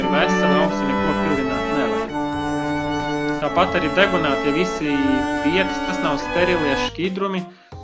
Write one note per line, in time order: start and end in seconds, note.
0.00 0.69 F#3
0.00 1.38 D4
0.00 0.68 A4
0.00 0.68 D5
0.68 1.38 G3
0.68 1.37 B4
0.68 2.06 E5
1.37 2.08 A3
1.37 2.08 C#4
1.37 6.18 A4
2.08 3.43 D3
2.08 3.44 D4
2.08 3.43 F#5
3.43 4.81 A3
3.43 4.81 C#4
3.43 4.81 E5
4.82 5.51 D4
4.82 6.89 D4
4.82 6.21 F#5
5.51 6.20 C#4
6.18 6.89 B3
6.18 6.87 B4
6.18 6.89 G#5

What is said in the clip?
ir vesela, ausi neko pilināt nevar. Tāpat arī degunā tie visi vietas, tas nav sterilie šķidrumi.